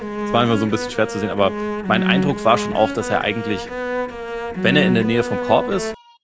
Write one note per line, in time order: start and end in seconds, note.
0.00 0.45 G#3
0.46 0.69 C#4
0.70 0.92 B3
0.92 1.37 A#3
1.39 1.84 G#3
1.84 2.29 F#3
2.30 2.76 G#3
2.76 2.98 C#4
2.98 3.21 B3
3.21 3.67 A#3
3.68 4.09 B3
4.09 4.55 A#3
4.55 5.01 F#3
5.03 5.71 B3
5.73 5.94 A3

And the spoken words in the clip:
ist manchmal so ein bisschen schwer zu sehen. Aber mein Eindruck war schon auch, dass er eigentlich, wenn er in der Nähe vom Korb ist,